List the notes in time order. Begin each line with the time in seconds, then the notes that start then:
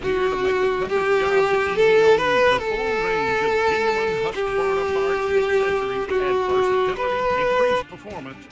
0.02 F#4
0.89 G4
1.75 A4
2.17 B4
2.58 A4
4.34 G4
6.09 F#4
6.96 B4